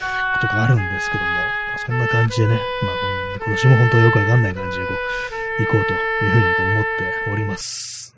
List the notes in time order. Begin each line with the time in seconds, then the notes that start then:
0.00 F#4
0.76 G#4
1.89 A4
2.29 B4
3.39 A4
4.55 B4
5.30 A4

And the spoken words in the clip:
ことがあるんですけども、まあ、そんな感じでね、まあ今年も本当よくわかんない感じでこう、行こうというふうにこう思っております。